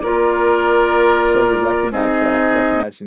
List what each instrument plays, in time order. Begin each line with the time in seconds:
0.00 bassoon A#3, clarinet F4, oboe A#4, flute D5
1.90 bassoon C4, clarinet D#4, oboe G#4, flute D#5